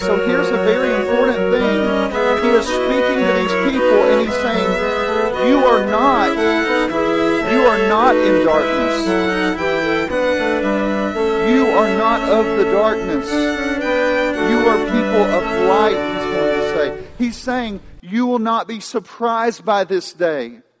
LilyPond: <<
  \new Staff \with { instrumentName = "violin" } { \time 4/4 \tempo 4 = 113 cis''2. dis''4 | e''4 dis''4 cis''4 b'4 | e''2 dis''4 e''4 | fis''4 e''2 b'4 |
e''4 fis''4 g''4 fis''4 | e''1~ | e''4 fis''4 g''4 fis''4 | e''2 d''2 | }
  \new Staff \with { instrumentName = "clarinet" } { \time 4/4 ais'4. b'8 cis''8 ais'4. | gis'4 fis'8 b'4 ais'8 fis'4 | b'8 a'8 gis'4 fis'4 gis'4 | a'4 gis'4 cis''4 fis'4 |
b'4 a'4 g'8 a'8 b'4~ | b'4 a'2.~ | a'2 b'4 fis'4 | b'4 a'2. | }
  \new Staff \with { instrumentName = "cello" } { \time 4/4 fis'2. dis'8 cis'8 | b8 cis'8 dis'16 e'16 fis'4 e'8 dis'8 cis'8 | b2.~ b8 e'8~ | e'8 dis'8 e'4 a'4 dis'4 |
e'4. dis'8 e'4 d'4~ | d'4 cis'2.~ | cis'4 d'2.~ | d'4 cis'4 fis'2 | }
  \new Staff \with { instrumentName = "bassoon" } { \time 4/4 fis8 f8 fis8 gis8 ais8 fis8 g4 | gis8 ais8 b4 fis4 b8 a8 | gis8 fis8 gis8 a8 b4 gis8 cis'8 | a8 b8 e4 a2 |
gis4 fis4 e4 b8 a8 | g4 a2.~ | a4 d'8 cis'8 b4 a4 | g4 a4 d2 | }
>>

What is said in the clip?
So here's a very important thing. He is speaking to these people and he's saying, You are not, you are not in darkness. You are not of the darkness. You are people of light, he's going to say. He's saying, You will not be surprised by this day.